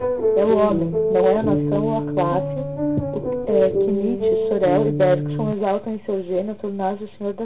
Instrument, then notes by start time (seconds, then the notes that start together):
tuba
0.00 B3
0.20 A3
0.48 G3
0.69 E3
0.92 A3
1.42 D3
2.30 C#4
2.76 D4
2.98 C#4
3.23 B3
3.47 A3
3.73 G3
4.19 A3
4.63 D3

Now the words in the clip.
É o homem, não é a nação ou a classe, o, é, que Nietzsche, Sorel e Bergson exaltam em seu gênio tornar-se o senhor da